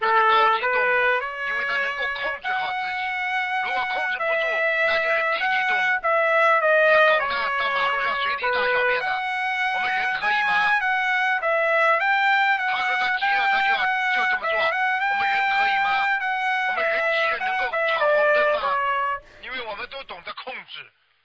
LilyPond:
\new Staff \with { instrumentName = "trumpet" } { \time 4/4 \tempo 4 = 100 a'4 b'4 cis''2 | fis''2. e''4~ | e''4 fis''4 e''4 dis''4 | cis''2 b'4 fis''4~ |
fis''4 gis''4 fis''4 e''4 | g''4 fis''4 g''4 fis''4 | e''8 fis''8 g''2 fis''4 | e''4 fis''8 e''8 d''4 cis''4 | }